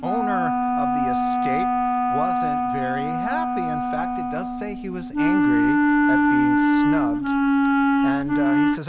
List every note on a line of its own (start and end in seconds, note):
0.00 5.13 B3
5.13 7.20 D4
7.20 8.23 C#4
8.24 8.76 D4